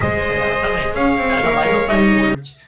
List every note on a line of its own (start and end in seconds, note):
0.00 0.94 G#3
0.00 1.41 G#4
0.00 0.95 C5
0.00 0.94 D#5
0.94 1.17 C#4
0.94 2.35 C#5
0.94 1.88 F5
1.17 1.41 C4
1.43 1.65 A#3
1.43 1.90 A#4
1.65 1.88 G#3
1.88 2.35 G3
1.88 2.35 D#4
1.88 2.35 D#5